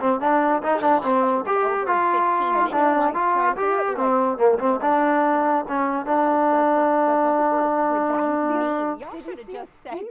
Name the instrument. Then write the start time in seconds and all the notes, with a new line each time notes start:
trombone
0.00 C4
0.20 D4
0.62 D#4
0.81 D4
1.03 C4
1.46 G4
1.87 F4
2.72 D4
3.14 F4
3.56 G4
3.96 C4
4.37 A#3
4.59 C4
4.81 D4
5.68 C#4
6.06 D4